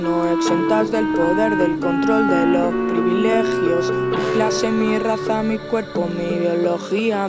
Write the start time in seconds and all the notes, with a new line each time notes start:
0.00 E4
0.89 D#4
1.77 C#4
2.67 F#4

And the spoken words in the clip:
no exentas del poder, del control de los privilegios. Mi clase, mi raza, mi cuerpo, mi ideología,